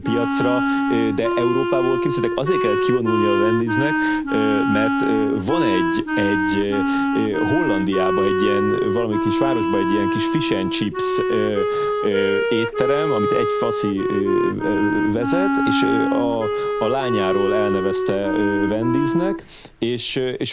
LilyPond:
\new Staff \with { instrumentName = "clarinet" } { \time 4/4 \tempo 4 = 99 cis'2 f'2 | fis'4 f'4 dis'4 cis'4~ | cis'4 e'4 dis'4 cis'4 | dis'4 fis'2 e'4~ |
e'2 fis'4 gis'4 | ais'4 gis'2 fis'8 f'8 | dis'4 cis'2 gis'4 | fis'2 dis'4 e'4 | }